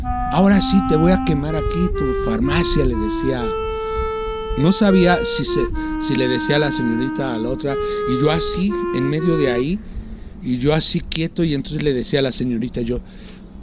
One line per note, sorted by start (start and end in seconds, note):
0.00 0.48 B3
0.48 1.45 C4
1.45 1.91 G#4
1.91 2.40 G4
2.40 2.88 F4
2.88 3.37 E4
3.37 4.83 A4
4.85 5.44 A#4
5.44 5.69 F4
5.71 7.65 D#4
7.65 8.63 G#4
8.67 9.14 F4
9.14 9.63 F#4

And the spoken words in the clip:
ahora sí te voy a quemar aquí tu farmacia, le decía. No sabía si, se, si le decía a la señorita a la otra, y yo así, en medio de ahí, y yo así quieto, y entonces le decía a la señorita yo,